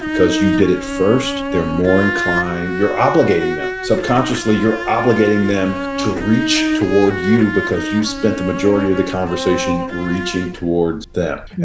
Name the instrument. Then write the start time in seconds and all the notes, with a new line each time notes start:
cello
0.00 D#4
0.62 C#4
1.84 F4
2.45 F#4
4.01 F4
4.18 D#4
4.35 F4
5.54 C#4
6.20 D#4
6.81 G#4
7.09 F#4
7.42 F4
7.73 D#4
8.03 C#4
9.27 C4
9.89 F4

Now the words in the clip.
because you did it first. They're more inclined, you're obligating them. Subconsciously, you're obligating them to reach toward you because you spent the majority of the conversation reaching towards them. Mm-hmm.